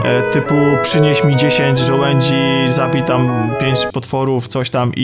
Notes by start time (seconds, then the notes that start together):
0.00 G#3 D#4 B4
0.22 A#4
0.42 C#4 E4 G#4 E5
0.68 B3
0.87 A3 C#5 F#5
1.30 B3 D#4 B4
1.75 E3 E4 G#5
3.04 E4
3.26 D#4 F#4
3.46 C#4 G#4 E5
3.70 B3 D#5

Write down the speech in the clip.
e, typu przynieś mi 10 żołędzi, zabij tam 5 potworów, coś tam i...